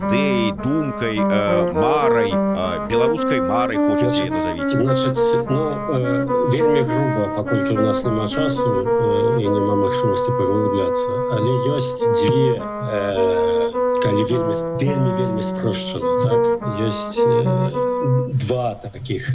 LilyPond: \new Staff \with { instrumentName = "bassoon" } { \time 4/4 \tempo 4 = 105 g4 gis4 g8 f8 dis8 ais8 | g8 gis8 ais8 c'4 d'4 dis'8 | cis'8 c'8 ais8 gis4 cis'8 b8 ais8 | dis'4 cis'8 c'8 gis8 cis'8 b8 ais8~ |
ais8 b2.~ b8~ | b4 ais4 gis4 ais4 | b4 e4 fis2 | b8 ais8 gis4 ais8 fis8 b4 | }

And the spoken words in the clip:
ідэі думкай марай беларускай марай хочаце назовіць значыць ну вельмі груба паколькі у нас няма часу і няма магчымасці углубляться але ёсць две э, калі вельмі вельмі вельмі спрошчана так? Ёсць э, два таких